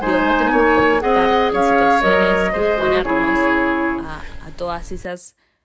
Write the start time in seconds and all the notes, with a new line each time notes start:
0.00 G#3 D#4 C5 G#5
0.51 A#3 C#5
0.99 C4 G#4 D#5 F#5
1.52 C#4 C#5 F5
2.01 F#3 A#4 D#5
2.52 G#3 G#4 C5
2.77 F#4
3.02 C#3 E4 G#4 C#5